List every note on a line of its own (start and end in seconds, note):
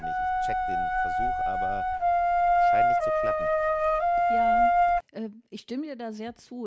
0.00 2.00 F#5
2.00 3.00 F5
3.00 4.00 D#5
4.00 5.00 F5